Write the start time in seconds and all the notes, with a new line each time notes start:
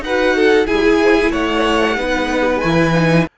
0.00 D#4 B4 F#5
0.06 F#4
0.35 A4
0.66 E4 G#4 G#5
1.31 A3 C#5 F#5
1.96 B3 D#4 B4
2.59 E3 E4 G#5
2.93 D#4